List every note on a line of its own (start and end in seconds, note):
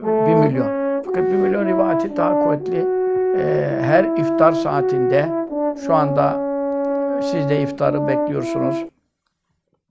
0.02 0.51 A3
0.51 1.04 C#4
1.05 1.56 F#4
1.56 2.08 E4
2.08 2.59 D4
2.59 3.64 F#4
3.65 4.69 E4
4.69 5.21 F#4
5.21 5.47 E4
5.49 5.74 D4
5.74 7.83 C#4
7.83 8.34 D4
8.34 8.86 E4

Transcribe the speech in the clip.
1 milyon. Fakat 1 milyon rivayeti daha kuvvetli. E, her iftar saatinde şu anda e, siz de iftarı bekliyorsunuz.